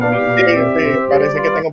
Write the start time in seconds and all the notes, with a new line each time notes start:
0.00 B3 D4 D5 F5
0.13 G4
0.53 C4 E5
0.81 C5
1.07 G3 D5
1.36 F4 B4